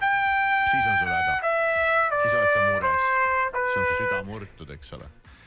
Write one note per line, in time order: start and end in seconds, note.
0.00 1.06 G5
1.06 1.41 F#5
1.42 2.10 E5
2.10 2.81 D5
2.81 3.52 C5
3.54 4.24 B4